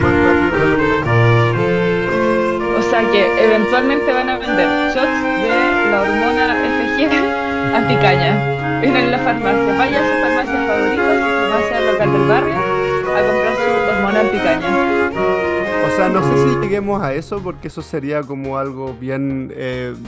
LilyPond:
<<
  \new Staff \with { instrumentName = "trumpet" } { \time 4/4 \tempo 4 = 115 ais'4. c''8 d''4 c''4~ | c''4 d''2.~ | d''8 g''4 gis''8 g''8 f''4 g''8~ | g''8 gis''4 f''2~ f''8~ |
f''2~ f''8 g''8 gis''4 | fis''4 f''4 dis''4 cis''4~ | cis''4 dis''4 f''4 fis''4 | f''4 dis''2 cis''4 | }
  \new Staff \with { instrumentName = "violin" } { \time 4/4 f'4 g'8 a'8 ais'4 a'4 | c''4 ais'2.~ | ais'8 d''4 c''4. ais'4~ | ais'8 gis'2.~ gis'8~ |
gis'2 ais'4 c''4 | ais'4 gis'8 cis''4 c''8 gis'4 | ais'4 b'2 cis''8 dis''8 | cis''8 gis'8 ais'4 c''4 gis'4 | }
  \new Staff \with { instrumentName = "clarinet" } { \time 4/4 d'4 dis'4 f'2~ | f'1~ | f'8 d'4 dis'4 f'4 dis'8~ | dis'4. cis'2~ cis'8~ |
cis'8 dis'8 f'8 dis'8 cis'4 dis'4 | cis'8 dis'8 f'16 fis'16 gis'4 fis'8 f'4 | fis'2 gis'4 fis'8 dis'8 | f'4 fis'8 f'8 dis'4 f'4 | }
  \new Staff \with { instrumentName = "double bass" } { \time 4/4 ais4 dis4 ais,4 f4 | a4 ais2.~ | ais8 b4 c'4 d'4 dis'8~ | dis'8 c'4 cis'4. cis4~ |
cis4 cis'8 c'8 ais4 gis4 | ais8 c'8 cis'4 gis4 cis4 | fis4 b4 ais8 gis8 ais8 c'8 | cis'4 fis4 gis4 cis4 | }
>>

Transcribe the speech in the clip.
más rápido de lo normal. O sea que eventualmente van a vender shots de la hormona FG anticaña en la farmacia. Vaya a su farmacia favorita, su farmacia local del barrio, a comprar su hormona anticaña. O sea, no sé si lleguemos a eso porque eso sería como algo bien eh,